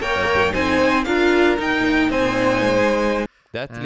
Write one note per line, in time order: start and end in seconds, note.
0.00 0.52 A#3
0.00 0.51 A#4
0.00 0.53 C#5
0.00 0.53 G5
0.51 1.06 C4
0.51 1.03 D#4
0.51 1.05 C5
0.51 1.04 G#5
1.04 1.58 D4
1.04 1.57 F4
1.04 2.09 A#4
1.04 1.56 F5
1.57 3.26 D#4
1.57 2.09 D#4
1.57 2.11 G5
2.09 2.61 C4
2.09 3.26 C5
2.09 3.26 G#5
2.61 3.26 G#3